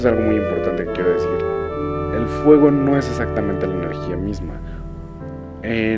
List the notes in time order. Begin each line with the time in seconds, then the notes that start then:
0.00 B3 F#4 B4 D5
0.26 A3
0.44 G#3 F4
0.84 A3 E4 A4 C#5
1.08 F#4
1.31 G4
1.69 D3 F#4 D5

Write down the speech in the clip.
es algo muy importante que quiero decir el fuego no es exactamente la energía misma. Eh,